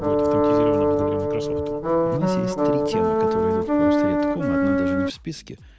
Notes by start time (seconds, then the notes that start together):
0.00 D3
1.82 E3
2.20 F#3
2.55 D3
2.90 A3
3.67 D4
4.38 C#4